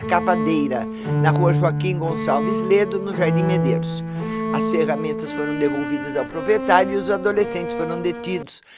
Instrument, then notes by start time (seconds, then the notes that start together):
double bass
0.00 A3
1.05 D3
2.08 A3
3.15 E3
4.20 A3
5.25 D4
6.31 C4
7.40 A#3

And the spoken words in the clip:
cavadeira, na rua Joaquim Gonçalves Ledo, no Jardim Medeiros. As ferramentas foram devolvidas ao proprietário e os adolescentes foram detidos,